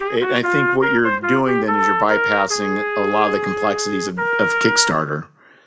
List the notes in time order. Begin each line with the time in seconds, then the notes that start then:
0.00 G#4
0.21 F#4
0.43 F4
0.81 A#4
1.04 C5
1.22 F4
1.46 G4
1.66 A4
2.08 A#4
2.49 G#4
4.17 A#4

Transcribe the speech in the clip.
It, I think what you're doing then is you're bypassing a lot of the complexities of, of Kickstarter.